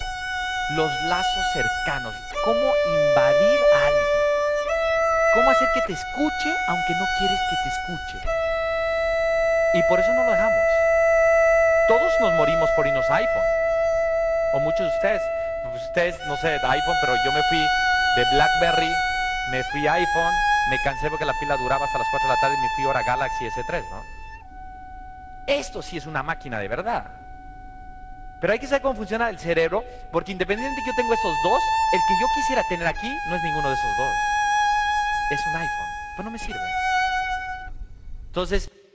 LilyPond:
\new Staff \with { instrumentName = "violin" } { \time 4/4 \tempo 4 = 51 fis''2 d''2 | e''4 fis''2 e''4~ | e''1~ | e''4.~ e''16 fis''2~ fis''16~ |
fis''8. gis''4 a''2~ a''16~ | a''8. fis''2.~ fis''16~ | fis''2 a''2 | gis''2. fis''4 | }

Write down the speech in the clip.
Los lazos cercanos, cómo invadir a alguien. Cómo hacer que te escuche aunque no quieres que te escuche. Y por eso no lo dejamos. Todos nos morimos por irnos a iPhone. O muchos de ustedes. Ustedes, no sé, de iPhone, pero yo me fui de BlackBerry, me fui a iPhone, me cansé porque la pila duraba hasta las 4 de la tarde y me fui ahora a Galaxy S3, ¿no? Esto sí es una máquina de verdad. Pero hay que saber cómo funciona el cerebro, porque independientemente de que yo tengo estos dos, el que yo quisiera tener aquí no es ninguno de esos dos. Es un iPhone, pero no me sirve. Entonces,